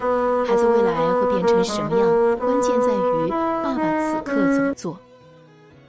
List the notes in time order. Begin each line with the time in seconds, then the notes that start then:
0.00 B3
0.47 A#3
0.93 B3
1.41 A#3
1.67 G#3
1.89 A#3
2.39 B3
3.28 E4
3.75 D#4
4.26 C#4